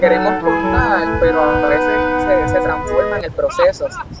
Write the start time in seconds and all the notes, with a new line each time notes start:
0.00 F#3 D#4 A4 F#5
0.40 E3 E4 G#4 G#5
0.61 F#3 A4
0.82 G#3 B4
1.04 A3
1.18 B3 D#4 F#5
2.84 G#4 D#5